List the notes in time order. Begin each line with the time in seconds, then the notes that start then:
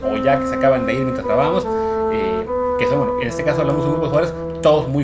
0.00 C4
1.21 B3
1.62 A3
2.45 B3
3.27 E3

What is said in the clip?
o ya que se acaban de ir mientras grabamos. Eh, que son, bueno, en este caso hablamos de un grupo de jugadores todos muy